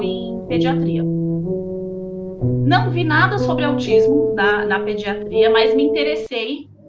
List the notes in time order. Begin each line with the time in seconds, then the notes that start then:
0.00 F#3
0.49 E3
1.43 F#3
2.41 B2
3.37 B3
3.88 A3
4.36 G#3
5.31 A3